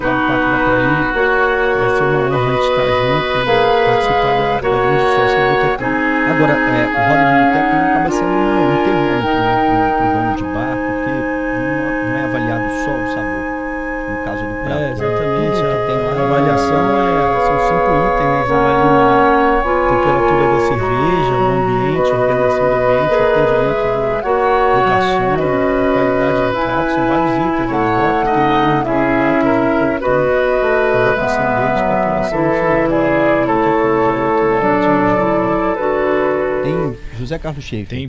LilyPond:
<<
  \new Staff \with { instrumentName = "flute" } { \time 4/4 \tempo 4 = 52 b'4 cis''4 dis''4 f''4 | fis''4 gis''4 f''8 fis''8 gis''4 | g''4 gis''2.~ | gis''4 dis''4 f''2 |
fis''4 gis''4 ais''4 dis''4~ | dis''8 e''8 fis''4 dis''4 gis''4 | fis''4 e''4 dis''4 e''4~ | e''8 d''8 cis''4 d''4 b'4 | }
  \new Staff \with { instrumentName = "oboe" } { \time 4/4 fis'2 b'2 | cis''4 gis'2 ais'4~ | ais'4 c''2.~ | c''2 cis''2~ |
cis''2. b'4~ | b'4 cis''4 b'2 | cis''8 dis''8 gis'8 ais'8 b'2 | a'8 gis'8 a'2. | }
  \new Staff \with { instrumentName = "clarinet" } { \time 4/4 dis'4 fis'2 gis'4 | fis'4 dis'4 cis'8 dis'8 f'4 | dis'1~ | dis'4 gis'2. |
cis'4 f'4 fis'2 | gis'4 fis'2 e'4~ | e'8 dis'8 e'4 fis'4 b4 | e'2 d'8 e'8 fis'4 | }
  \new Staff \with { instrumentName = "bassoon" } { \time 4/4 b4 ais4 b4 ais8 gis8 | ais4 c'4 cis'4 d'4 | dis'4 gis2.~ | gis2 cis'4 b4 |
ais4 b8 ais8 gis8 fis8 b4 | ais8 gis8 ais8 fis8 cis'4 e'4 | a4 cis'4 b8 a8 gis8 fis8 | e4 a4 fis4 d4 | }
>>